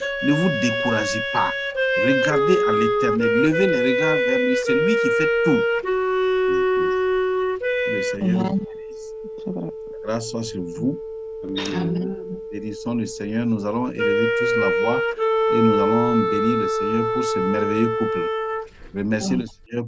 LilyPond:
\new Staff \with { instrumentName = "clarinet" } { \time 4/4 \tempo 4 = 103 cis''2. c''4 | gis'4. ais'8 b'2 | ais'2 fis'2~ | fis'4 b'4 a'2~ |
a'1~ | a'1 | ais'2 a'2~ | a'1 | }